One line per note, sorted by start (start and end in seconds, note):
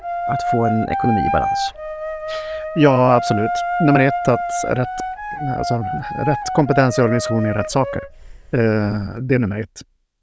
0.00 0.85 F5
0.85 1.71 G5
1.74 3.01 D#5
3.01 4.72 F5
4.72 5.15 F#5
5.15 5.37 G#5
5.37 5.57 F#5
5.57 5.78 F5
5.78 6.00 F#5
6.01 6.42 G#5
6.42 6.64 F#5
6.65 6.86 F5
6.86 7.70 D#5
7.70 8.13 C#5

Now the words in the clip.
att få en ekonomi i balans? Ja, absolut. Nummer ett, att rätt, alltså, rätt kompetens i organisationen är rätt saker. Eh, det är nummer ett.